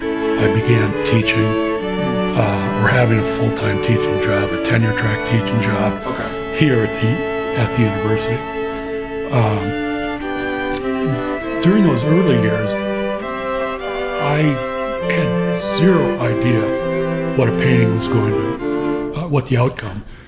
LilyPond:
<<
  \new Staff \with { instrumentName = "violin" } { \time 4/4 \tempo 4 = 100 a'4. b'8 cis''4 d''4 | e''2 d''2 | fis''4 e''2.~ | e''1 |
f''4 g''4 e''2 | d''2 e''4 f''4 | e''4 d''2 c''4~ | c''4 a'4 g'4 f'4 | }
  \new Staff \with { instrumentName = "violin" } { \time 4/4 e'4 fis'8 gis'8 a'2 | b'4 a'2. | b'2 a'2~ | a'1~ |
a'4 g'2 c''4~ | c''4 b'4 c''4 d''4 | c''2 b'4 g'4~ | g'4. f'4 e'8 d'4 | }
  \new Staff \with { instrumentName = "viola" } { \time 4/4 cis'4 d'4 e'4 d'4~ | d'4 cis'4 fis'4. e'8 | d'2 cis'2~ | cis'1 |
d'2 c'8 d'8 e'4 | a'4 g'2.~ | g'4 a'4 g'8 f'8 e'4 | c'2~ c'8 ais8 a4 | }
  \new Staff \with { instrumentName = "cello" } { \time 4/4 a4 d4 a4 fis4 | g4 a4 d4 d'8 cis'8 | b8 a8 g4 a2~ | a1 |
d'4 b4 c'8 b8 a8 g8 | f4 g4 c'4 b4 | c'4 f4 g4 c4 | e4 f4 c4 d4 | }
>>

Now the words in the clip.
I began teaching uh, or having a full time teaching job, a tenure track teaching job Okay. here at the at the university. Um, during those early years, I had zero idea what a painting was going to, uh, what the outcome